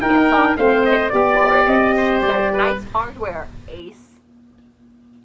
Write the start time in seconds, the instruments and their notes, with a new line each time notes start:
0.00 tuba D#4, saxophone D#4, oboe A#4, trumpet G5
0.32 saxophone D4
0.56 tuba A3, saxophone C4, oboe C5, trumpet F5
0.84 trumpet D#5
1.09 tuba B3, saxophone G4, trumpet D5, oboe D5
1.67 tuba C4, trumpet D#5
1.96 oboe C5
2.21 tuba G3, trumpet D5
2.53 oboe B4